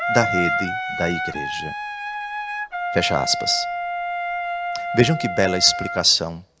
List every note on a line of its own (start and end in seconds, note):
0.00 0.64 F5
0.64 1.32 F#5
1.33 2.68 G#5
2.71 6.06 F5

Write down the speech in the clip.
da rede da igreja. Fecha aspas. Vejam que bela explicação.